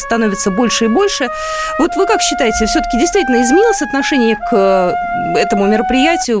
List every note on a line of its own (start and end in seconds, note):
0.00 1.24 C#5
1.24 1.86 D#5
1.88 3.12 F5
3.12 3.75 G5
3.75 4.38 G#5
4.39 5.60 F5
5.60 6.23 F#5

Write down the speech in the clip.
становится больше и больше. Вот вы как считаете, все-таки действительно изменилось отношение к этому мероприятию